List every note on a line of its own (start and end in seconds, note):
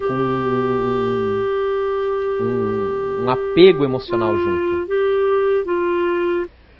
0.00 4.05 G4
4.08 4.87 F4
4.87 5.65 G4
5.65 6.46 F4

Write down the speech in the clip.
com um, um, um apego emocional junto.